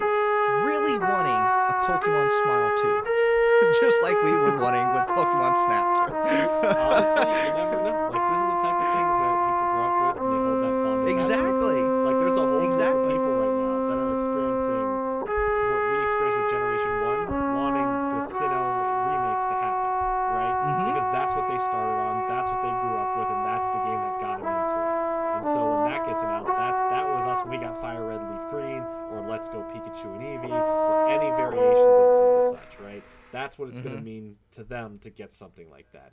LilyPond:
\new Staff \with { instrumentName = "trombone" } { \time 4/4 \tempo 4 = 59 gis'4 fis'4 gis'4 ais'4 | gis'8 fis'8 f'4 dis'2 | f'2 c'2~ | c'2. gis'4~ |
gis'4 cis'4 fis'2~ | fis'1 | e'4 d'8 e'8 fis'4 e'4~ | e'2 dis'4 b4 | }